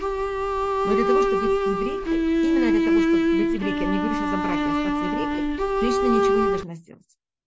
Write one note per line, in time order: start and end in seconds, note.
0.00 2.03 G4
2.05 3.58 E4
3.61 5.58 D4
5.58 6.60 G4